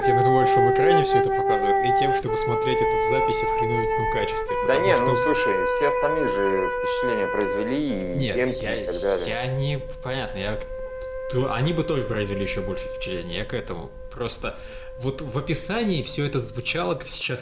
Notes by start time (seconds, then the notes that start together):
0.00 G4
2.26 A4
4.46 B4
7.80 C5